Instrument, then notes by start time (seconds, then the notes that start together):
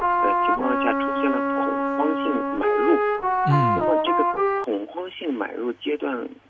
trombone
0.00 F4
0.60 C#4
2.61 G#4
3.22 F#4
3.51 F4
3.79 D#4
4.05 F4
4.36 G4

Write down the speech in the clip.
呃，情况下出现了恐慌性买入，嗯，那么这个恐慌性买入阶段